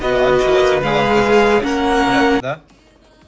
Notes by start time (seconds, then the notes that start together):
0.00 B3 F#4 B4 D#5
0.42 A#3
0.82 G#3 G#4 F5
1.61 A#3 C#4 A#4 F#5